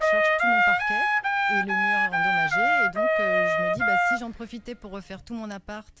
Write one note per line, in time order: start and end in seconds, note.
0.00 0.39 D#5
0.39 0.79 F5
0.79 1.21 G#5
1.23 1.65 G5
1.67 2.10 G#5
2.11 2.50 G5
2.50 2.92 F5
2.95 3.79 D#5
3.79 4.21 F5